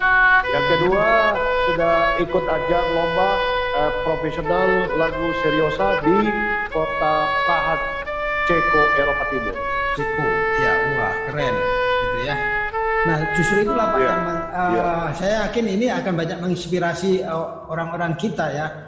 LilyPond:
\new Staff \with { instrumentName = "oboe" } { \time 4/4 \tempo 4 = 132 fis'4 b'4 cis''4 b'4 | cis''4 b'2.~ | b'4.~ b'16 a'4 b'8 c''8.~ | c''8. b'8 a'8 gis'4 cis''4~ cis''16~ |
cis''4.~ cis''16 d''2~ d''16~ | d''4 cis''4 a'2~ | a'4 b'2 gis'4 | a'4 gis'4 e'2 | }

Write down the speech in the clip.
Yang kedua sudah ikut ajang lomba eh, profesional lagu seriosa di kota Praha, Ceko, Eropa Timur. Ceko, ya, wah keren, gitu ya. Nah, justru itulah Pak yeah. yang uh, yeah. saya yakin ini akan banyak menginspirasi eh, orang-orang kita ya.